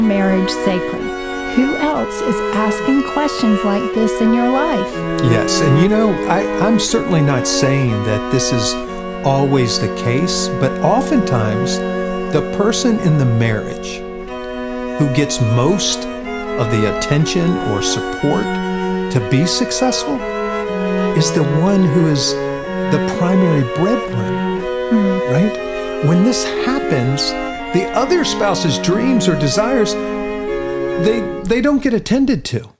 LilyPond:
<<
  \new Staff \with { instrumentName = "violin" } { \time 4/4 \tempo 4 = 61 b'4 fis''4 e''2 | dis''4 cis''4 b'4 cis''4 | dis''4 cis''2.~ | cis''2~ cis''8 dis''4.~ |
dis''8 f''16 e''8. fis''2 dis''8~ | dis''8 e''8 dis''8 cis''2~ cis''8~ | cis''4 dis''2 f''4~ | f''4 dis''2 cis''4 | }
  \new Staff \with { instrumentName = "violin" } { \time 4/4 fis'2 b'4 cis''4 | b'4 gis'2 fis'4~ | fis'1~ | fis'1~ |
fis'8 gis'4 fis'4 ais'4 b'8~ | b'2. ais'8 b'8 | cis''8 ais'8 b'4 gis'2 | ais'2 gis'2 | }
  \new Staff \with { instrumentName = "viola" } { \time 4/4 dis'4 cis'4 gis'4 fis'4~ | fis'4 e'4 dis'4 cis'4 | b4 ais2.~ | ais2~ ais8 b4.~ |
b4. cis'4 fis'4.~ | fis'8 gis'4. fis'8 gis'8 fis'4~ | fis'2. f'8 dis'8 | cis'2 c'4 f'4 | }
  \new Staff \with { instrumentName = "cello" } { \time 4/4 b4 ais4 gis4 ais4 | b4 e8 fis8 gis4 ais4 | b4 fis2.~ | fis2~ fis8 b4 ais8~ |
ais8 gis4 ais4 fis4 b8 | ais8 gis8 fis8 e8 dis8 cis8 fis8 gis8 | ais8 fis8 b4 c'4 cis'8 c'8 | ais8 gis8 fis4 gis4 cis4 | }
>>